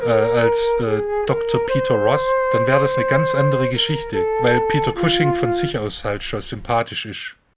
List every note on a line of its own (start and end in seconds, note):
0.00 0.82 A#4
0.85 1.26 G#4
1.27 1.68 A#4
1.68 3.74 C5
3.74 4.12 A#4
4.12 4.94 A4
4.94 5.76 F4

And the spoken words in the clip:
äh, als äh, Dr. Peter Ross, dann wäre das eine ganz andere Geschichte, weil Peter Cushing von sich aus halt schon sympathisch ist.